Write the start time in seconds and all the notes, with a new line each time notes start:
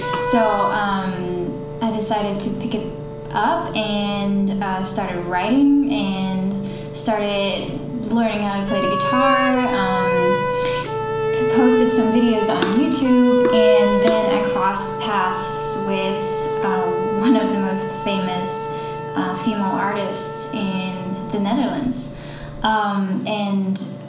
0.00 B4
0.85 A4
8.67 C#5
9.54 B4
10.86 A4
13.04 B4
14.76 A4